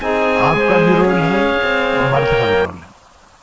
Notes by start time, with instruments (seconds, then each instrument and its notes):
0.00 cello C4, trombone D#4, clarinet G#4, oboe G#5
0.52 cello G#3, trombone G#4, clarinet C5
1.05 cello C#4, clarinet C#5, oboe F5
1.62 cello C4
2.14 cello A#3, trombone A#4, oboe G5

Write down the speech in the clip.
آپ کا بھی رول ہے اور مرد کا بھی رول ہے۔